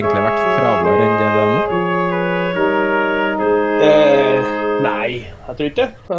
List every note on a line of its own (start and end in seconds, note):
0.00 0.43 G#3
0.00 2.52 G#4
0.00 0.84 C#5
0.00 0.85 E5
0.43 0.80 F#3
0.80 1.65 G#3
0.80 1.68 C5
0.80 1.67 D#5
1.67 2.54 F3
1.67 3.36 C#5
1.67 2.11 C#5
2.11 2.53 B4
2.52 3.39 G3
2.52 5.05 D#4
2.52 3.38 A#4
3.38 5.08 G#3
3.38 5.07 G#4
3.38 5.07 C5